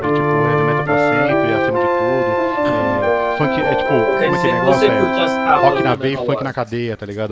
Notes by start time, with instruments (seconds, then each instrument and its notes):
0.00 tuba D3, trombone F4, horn A4, trumpet D5
0.85 tuba D4, trombone A4, horn D5, trumpet F5
1.28 tuba E4, trombone G4, trumpet G5
1.51 horn C5
1.72 tuba F4, trombone F4, trumpet A5
2.37 tuba E4
2.54 tuba D4, horn D5
2.77 tuba C4
3.01 tuba A#3, trumpet G5
3.40 tuba C4, trombone E4, horn C5
3.63 tuba A#3, trombone D4
3.84 tuba A3, trombone E4
4.05 tuba G3
4.25 tuba F3, trombone F4, trumpet A5
4.69 tuba C4, trombone E4, trumpet G5
5.54 trombone F4, tuba F4, trumpet A5
5.74 tuba E4, trombone G4, trumpet G5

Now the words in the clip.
De tipo, heavy metal pra sempre, acima de tudo. É, funk, é tipo, como é que é negócio? É, rock na veia e funk na cadeia, tá ligado?